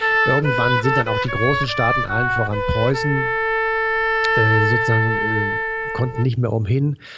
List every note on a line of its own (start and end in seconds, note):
0.00 0.42 A4
0.43 0.83 B4
0.83 1.03 A4
1.05 1.26 B4
1.27 1.67 C#5
1.67 2.07 D5
2.07 2.49 F#4
2.52 2.92 B4
2.92 6.26 A4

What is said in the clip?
irgendwann sind dann auch die großen Staaten, allen voran Preußen, äh, sozusagen äh, konnten nicht mehr umhin,